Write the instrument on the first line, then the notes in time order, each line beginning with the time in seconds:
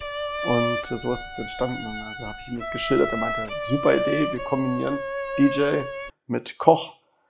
violin
0.00 D5
0.83 F#5
2.60 E5
3.48 D5
4.36 C#5